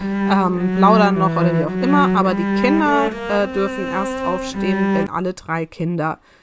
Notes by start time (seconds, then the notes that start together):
0.00 G3
0.58 F#3
1.15 E3
1.67 F#3
2.27 G3
2.84 A3
3.12 A#3
3.40 C4
4.54 G3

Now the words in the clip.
ähm, plaudern noch oder wie auch immer. Aber die Kinder äh, dürfen erst aufstehen, wenn alle drei Kinder